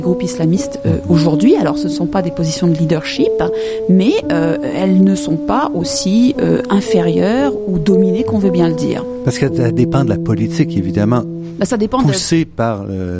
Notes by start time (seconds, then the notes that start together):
0.00 B3
0.55 C#4
1.06 D4
2.11 C#4
3.16 A3
4.22 D4
5.81 C#4
6.34 B3
6.84 A3
7.38 G#3
7.88 A3
8.41 B3
9.46 E3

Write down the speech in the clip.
groupes islamistes euh, aujourd'hui. Alors, ce ne sont pas des positions de leadership, mais euh, elles ne sont pas aussi inférieures ou dominées qu'on veut bien le dire. Parce que ça dépend de la politique, évidemment. Bah, ça dépend poussé de, par